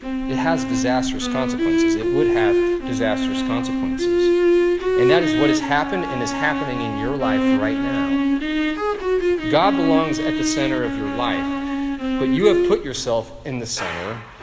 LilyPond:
\new Staff \with { instrumentName = "viola" } { \time 4/4 \tempo 4 = 150 c'2. b4 | e'4 f'2 c'4~ | c'2 f'2 | fis'4 dis'4 cis'2~ |
cis'2 c'4 cis'4~ | cis'4 dis'4 gis'8 fis'8 f'8 dis'8 | cis'4 dis'2 cis'4~ | cis'2 c'4 f'4 | }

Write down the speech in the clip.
It has disastrous consequences. It would have disastrous consequences. And that is what has happened and is happening in your life right now. God belongs at the center of your life, but you have put yourself in the center,